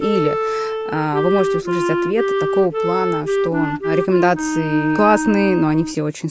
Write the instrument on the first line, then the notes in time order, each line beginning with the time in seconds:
clarinet
0.00 A4
1.12 G4
1.63 F4
2.14 G4
2.71 A4
3.24 G4
3.50 D4
3.80 G4
4.08 F4
4.32 D#4